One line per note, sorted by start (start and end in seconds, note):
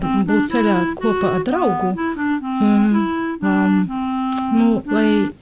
0.01 0.25 C4
0.25 0.48 D4
0.48 0.96 E4
0.97 1.46 F#4
1.47 1.94 B3
1.94 2.15 E4
2.15 2.40 D4
2.40 2.88 C4
2.90 3.38 E4
3.38 3.86 D4
3.86 4.82 C4
4.84 5.32 D4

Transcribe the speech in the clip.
būt ceļā kopā ar draugu. Un, um, nu, lai,